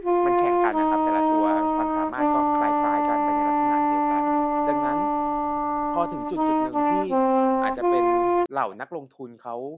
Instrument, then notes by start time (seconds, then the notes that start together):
saxophone
0.00 F4
0.69 D#4
2.14 D4
6.33 D#4
6.70 D4
7.06 C4
7.77 F4